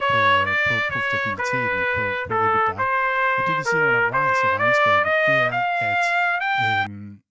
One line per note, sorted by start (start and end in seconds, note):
0.00 0.45 C#5
0.45 0.90 D5
0.90 1.36 C#5
1.38 2.29 B4
2.30 2.75 A4
2.78 3.65 C5
3.65 4.11 A#4
4.12 4.58 C5
4.58 5.04 D5
5.04 5.50 D#5
5.51 6.40 F5
6.40 6.86 G5